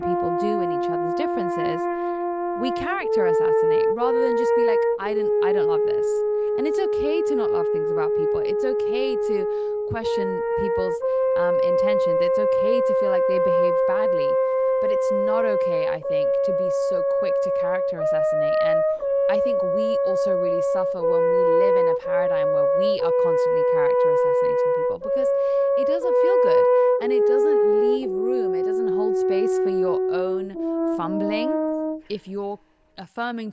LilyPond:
\new Staff \with { instrumentName = "horn" } { \time 4/4 \tempo 4 = 60 f'2. a'4 | ais'4 gis'2.~ | gis'2 ais'4 c''4~ | c''1 |
cis''2 dis''4 cis''4~ | cis''4 b'4 cis''4 b'4~ | b'4 cis''4 b'4 gis'4 | fis'2~ fis'8 e'8 dis'4 | }